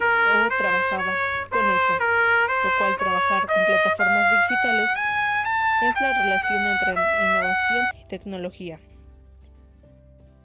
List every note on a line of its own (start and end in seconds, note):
0.00 0.50 A#4
0.50 0.97 C5
0.97 1.47 C#5
1.51 1.99 C5
1.99 2.48 A#4
2.48 2.97 C5
2.98 3.47 C#5
3.47 3.97 D#5
3.98 4.48 F5
4.48 4.95 F#5
4.95 5.44 G#5
5.44 5.94 A5
5.95 6.43 G5
6.43 6.92 F#5
6.95 7.41 E5
7.41 7.91 F#5